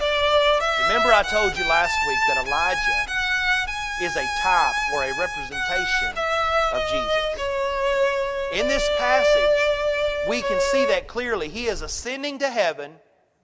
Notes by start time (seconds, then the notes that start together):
0.00 D5
0.60 E5
1.23 F#5
1.55 G5
1.83 A5
2.45 G#5
3.07 F#5
3.67 G#5
5.51 F#5
6.15 E5
6.73 D#5
7.37 C#5
8.57 D5
10.41 C#5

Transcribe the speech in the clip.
Remember, I told you last week that Elijah is a type or a representation of Jesus. In this passage, we can see that clearly. He is ascending to heaven.